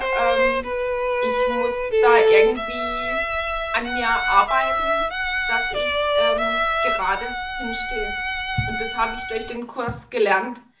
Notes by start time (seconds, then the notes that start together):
0.00 C5
0.63 B4
1.90 A4
2.56 E5
3.84 F#5
4.47 E5
5.10 F#5
5.74 D5
6.38 E5
7.00 F#5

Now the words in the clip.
ähm, ich muss da irgendwie an mir arbeiten, dass ich ähm, gerade hinstehe. Und das habe ich durch den Kurs gelernt.